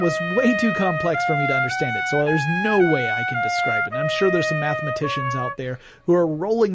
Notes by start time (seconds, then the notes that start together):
0.00 D#5
1.13 F5
1.68 F#5
2.25 G#5
2.80 F#5
3.33 F5
3.91 D#5
5.01 C#5